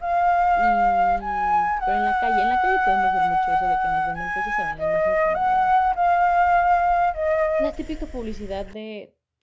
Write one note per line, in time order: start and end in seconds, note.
0.00 1.19 F5
1.20 1.79 G#5
1.79 4.14 F#5
4.14 4.74 G#5
4.78 5.34 D#5
5.34 5.94 F#5
5.95 7.13 F5
7.13 7.73 D#5